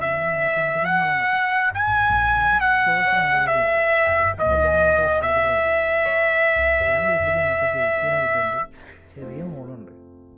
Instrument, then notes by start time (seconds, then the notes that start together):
trumpet
0.00 E5
0.85 F#5
1.74 G#5
2.60 F#5
3.47 E5
4.38 D#5
5.21 E5